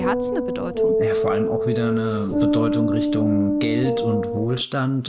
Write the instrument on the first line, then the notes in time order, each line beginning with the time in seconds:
tuba
0.00 B3
0.74 A3
2.31 D4
3.83 A#3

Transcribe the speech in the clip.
Hat es eine Bedeutung? Ja, vor allem auch wieder eine Bedeutung Richtung Geld und Wohlstand.